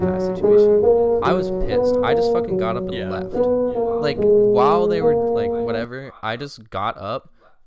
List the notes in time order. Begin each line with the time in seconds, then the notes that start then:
0.00 F#3
0.42 G#3
0.82 A#3
1.24 F#3
1.70 B3
2.06 A#3
2.48 F#3
3.34 B3
3.75 A#3
4.17 G#3
5.00 A#3